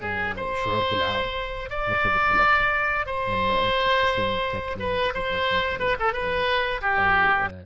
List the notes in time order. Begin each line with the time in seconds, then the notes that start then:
0.00 G#4
0.36 C5
1.69 D5
3.06 C5
4.79 B4
5.14 C5
5.79 B4
5.99 A4
6.12 B4
6.81 G4